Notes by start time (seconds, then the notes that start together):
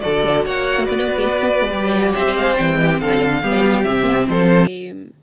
0.00 D3 F#4 A4 D5
0.45 A#3 C#5 F#5
0.85 B3 B4 D5
1.70 G3 G4
2.14 C4 C5 E5
2.35 F5
2.55 E3 C4 G5
2.81 G4
2.99 D3 A4 F5
3.42 G3 B3 G4
3.83 C3 C4 E5
4.28 F3 A4 C5